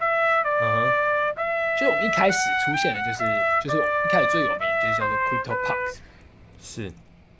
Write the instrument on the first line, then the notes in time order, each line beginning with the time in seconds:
trumpet
0.00 E5
0.44 D5
1.36 E5
2.28 F#5
2.74 G5
2.95 F#5
3.19 E5
3.68 D5
4.59 E5
5.00 C5
5.49 B4